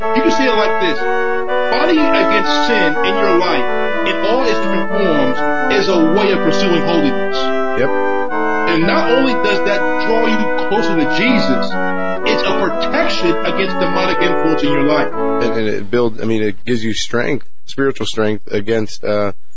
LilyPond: <<
  \new Staff \with { instrumentName = "clarinet" } { \time 4/4 \tempo 4 = 123 e''2 fis''4 d''4 | e''4 fis''4. e''8 d''4~ | d''4 cis''4 d''4 fis''4 | d''2. e''4 |
g''4 fis''4 g''4 fis''4~ | fis''2 gis''8 fis''8 e''4 | fis''8 e''8 d''4 e''8 d''8 cis''4~ | cis''4 b'2 a'4 | }
  \new Staff \with { instrumentName = "trumpet" } { \time 4/4 cis''2. b'4 | a'4. b'8 cis''4 b'4~ | b'4 a'2.~ | a'4 g'2.~ |
g'4 c''4 b'8 ais'8 b'4~ | b'1 | ais'4 fis'4 e'2 | a'2 gis'4 e'4 | }
  \new Staff \with { instrumentName = "saxophone" } { \time 4/4 a'2 fis'2 | e'4 d'4 cis'4 fis'4 | e'2 a4 d'8 c'8 | b2. c'4 |
d'4 dis'4 e'2 | dis'2 e'8 dis'8 cis'8 b8 | cis'4 d'8 cis'8 b4 a8 b8 | cis'4 fis'4 e'8 d'8 cis'4 | }
  \new Staff \with { instrumentName = "bassoon" } { \time 4/4 a2 ais4 b4 | cis'4 d'4 ais4 b8 a8 | gis4 a8 g8 fis8 e8 d4 | g2. c'4 |
b4 a4 g8 e8 b4~ | b2 e4 g4 | fis4 b8 a8 gis4 a8 gis8 | fis8 e8 d4 e4 a,4 | }
>>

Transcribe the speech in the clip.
You can see it like this. Fighting against sin in your life in all its different forms is a way of pursuing holiness. Yep. And not only does that draw you closer to Jesus, it's a protection against demonic influence in your life. And, and it builds. I mean, it gives you strength, spiritual strength against uh,